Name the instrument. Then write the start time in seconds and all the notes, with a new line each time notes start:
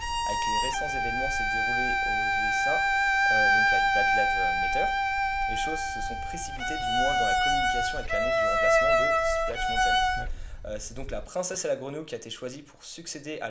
violin
0.00 A#5
0.73 G5
6.59 F#5
8.09 E5
9.53 F#5